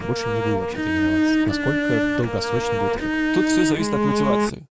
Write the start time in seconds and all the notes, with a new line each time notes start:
0.00 A#3
0.75 D#4
1.48 D4
2.24 A#3
2.99 D#4
3.77 G#3